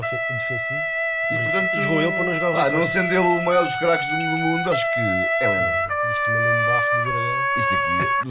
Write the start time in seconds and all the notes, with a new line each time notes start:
0.02 E5
3.51 F#5
4.71 E5
5.89 D5
7.05 C#5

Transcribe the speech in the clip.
ofen- defensivo. E portanto. jogou ele para não jogar o pá. Não sendo ele o maior dos craques do, do mundo, acho que é lenda. Não, Isto mandou um bafo do Dragão. Isto aqui, é- do